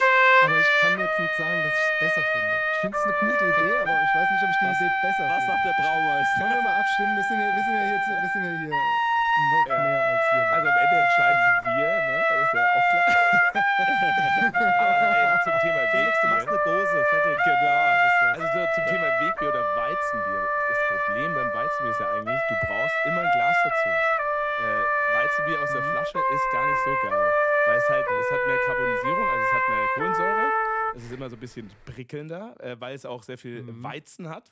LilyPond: \new Staff \with { instrumentName = "trumpet" } { \time 4/4 \tempo 4 = 62 c''8 d''8 dis''2 d''4 | g''1~ | g''4 ais''4 e''4 f''4 | e''4 f''4 g''4 f''4 |
e''4 d''4 f''4 e''4 | d''2. e''4 | f''8 e''8 d''2 c''4 | d''4 b'4 c''4 a'4 | }